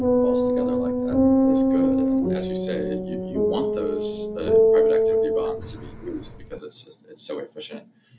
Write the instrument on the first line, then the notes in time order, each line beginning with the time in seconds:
tuba
0.00 B3
1.12 C4
2.24 F#3
3.34 G#3
4.46 A3